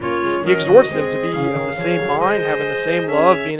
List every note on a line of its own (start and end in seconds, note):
0.00 0.22 A#3
0.00 0.88 C#4
0.00 0.44 F4
0.00 0.45 C#5
0.22 0.44 G#3
0.44 0.66 F#3
0.44 0.66 A#4
0.44 1.33 D#5
0.66 0.88 D#3
0.66 0.88 F#4
0.89 1.34 G#3
0.89 1.33 C4
0.89 1.76 G#4
1.33 1.55 C#3
1.33 1.77 C#4
1.33 2.20 F5
1.55 1.76 D#3
1.76 1.98 F3
1.76 3.51 G#4
1.76 2.20 C#5
2.01 2.19 F#3
2.19 3.06 G#3
2.19 3.09 C5
2.19 3.07 D#5
3.06 3.50 C#4
3.06 3.51 C#5
3.06 3.51 E5